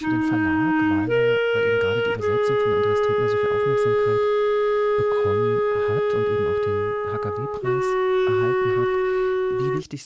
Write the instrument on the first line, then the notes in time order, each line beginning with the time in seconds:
clarinet
0.00 D#4
1.07 A#4
2.19 G#4
7.62 F#4